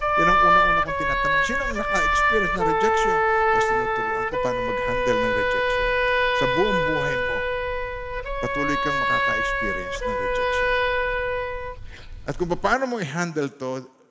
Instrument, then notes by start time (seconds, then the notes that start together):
oboe
0.00 D5
0.86 C#5
1.74 D5
2.58 A4
4.32 B4
8.24 C#5
10.01 B4